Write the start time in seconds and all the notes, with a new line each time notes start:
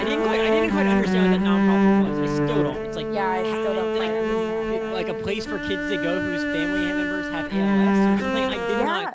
0.00 A3
0.69 G3
1.05 F#3
1.38 G3
2.05 D3
2.73 A3
5.45 D4
7.50 G3
8.20 C4
8.52 A#3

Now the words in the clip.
I didn't quite, I didn't quite understand what that nonprofit was. I still don't. It's like, Yeah, I still don't like, quite understand. b- either. Like a place for kids to go whose family members have ALS or something. I did yeah, not.